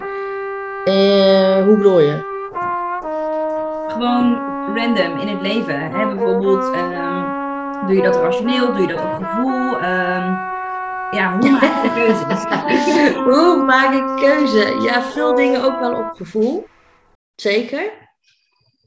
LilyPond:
\new Staff \with { instrumentName = "trombone" } { \time 4/4 \tempo 4 = 119 g'1~ | g'4 f'4 dis'2 | cis'2.~ cis'8. c'16~ | c'16 ais8 c'4 cis'2 b16~ |
b8. cis'4 dis'8 e'8 fis'4~ fis'16~ | fis'2. e'4~ | e'4 d'4 c'2~ | c'2 b4 e'4 | }